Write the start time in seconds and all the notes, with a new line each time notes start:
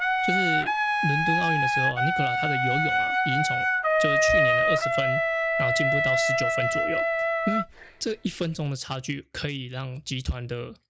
0.00 F#5
0.65 G#5
1.96 F#5
3.83 D#5
4.80 E5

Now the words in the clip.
就是伦敦奥运的时候啊，尼古拉他的游泳啊已经从就是去年的二十分，然后进步到十九分左右，因为这一分钟的差距可以让集团的，